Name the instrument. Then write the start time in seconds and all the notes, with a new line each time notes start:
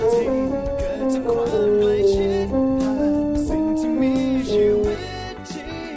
tuba
0.00 A#3
0.25 C4
0.49 C#4
0.99 C4
1.24 A#3
1.50 G#3
1.98 G3
2.51 C4
2.96 D4
3.48 D#4
3.95 C4
4.47 G#3